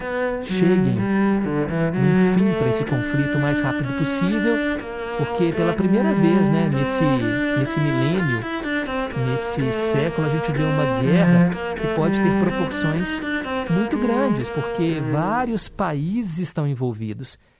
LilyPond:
\new Staff \with { instrumentName = "cello" } { \time 4/4 \tempo 4 = 125 b4 fis4 g4 d8 e8 | fis4 a4 d'2 | cis'4 d'4 ais4. a8 | g2 c'4 d'4 |
e'4 f'8 e'8 d'8 c'8 ais4 | a4 ais4 c'4 f4 | ais8 a8 g4 c'8 d'8 dis'8 d'8 | c'8 ais8 gis4 ais4 dis4 | }